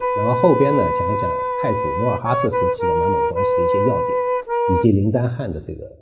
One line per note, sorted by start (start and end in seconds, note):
0.00 2.21 B4
2.22 2.49 C#5
2.49 2.77 B4
2.77 3.33 A#4
3.33 4.44 B4
4.46 4.86 A#4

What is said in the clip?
然后后边呢，讲一讲太祖努尔哈赤时期的满蒙关系的一些要点，以及林丹汗的这个